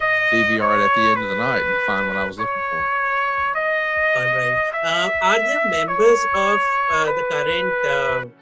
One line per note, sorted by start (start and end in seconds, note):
0.00 0.59 D#5
0.60 1.15 C#5
1.15 2.33 B4
2.38 3.54 C#5
3.54 4.72 D#5
4.72 5.87 E5
5.87 7.05 C#5
7.06 8.24 B4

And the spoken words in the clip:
DVR it at the end of the night and find what I was looking for. All right. Uh, are there members of uh, the current, uh,